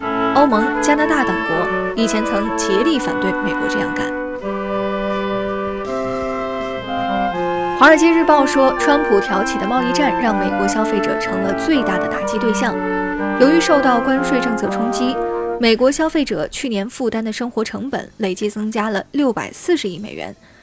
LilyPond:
<<
  \new Staff \with { instrumentName = "flute" } { \time 4/4 \tempo 4 = 123 a'4. b'8 cis''4 d''4 | e''8 d''8 cis''4 b'2~ | b'4 d''2. | e''2 f''4 gis''4 |
a''2 g''2 | a''4 g''8 f''8 e''2 | d''2 a'4 ais'4 | c''4 gis'4 g'4 f'4 | }
  \new Staff \with { instrumentName = "oboe" } { \time 4/4 e'4 fis'8 gis'8 a'2 | b'4 a'4 fis'2~ | fis'4 b'2. | c''1~ |
c''4 d''2 c''4~ | c''4 b'4 a'4. g'8 | fis'4 ais'4 a'4 g'4~ | g'4 f'4 dis'2 | }
  \new Staff \with { instrumentName = "clarinet" } { \time 4/4 cis'4 d'4 e'4 fis'4 | e'2 d'2~ | d'4 g'2.~ | g'2 c'4 f'4~ |
f'2. e'4 | f'8 e'8 d'2 cis'4 | a4 g4 d'2 | c'2 ais2 | }
  \new Staff \with { instrumentName = "bassoon" } { \time 4/4 a,4 a2 gis8 fis8 | gis4 a4 b2~ | b4 g2. | c'2 gis8 g8 f4 |
f'8 e'8 d'8 c'8 ais4 c'4 | f4 g4 a4 a,4 | d4 g4 fis4 g8 f8 | e4 f4 g8 gis8 ais4 | }
>>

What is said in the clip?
欧盟、加拿大等国以前曾竭力反对美国这样干。《华尔街日报》说，川普挑起的贸易战让美国消费者成了最大的打击对象。由于受到关税政策冲击，美国消费者去年负担的生活成本累计增加了六百四十亿美元，